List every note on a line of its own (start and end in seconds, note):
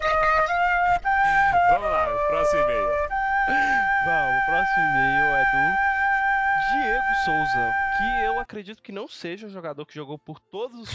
0.00 0.47 D#5
0.47 0.98 F5
1.03 1.52 G5
1.52 1.78 F5
1.80 2.06 D#5
2.06 3.08 D5
3.09 8.45 G5